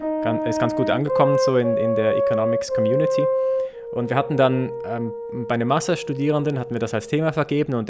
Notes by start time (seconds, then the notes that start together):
0.00 D#4
1.05 C5
1.61 C#5
2.67 C5
3.72 A#4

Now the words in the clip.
ganz, ist ganz gut angekommen so in, in der Economics Community. Und wir hatten dann ähm, bei einem Masterstudierenden hatten wir das als Thema vergeben und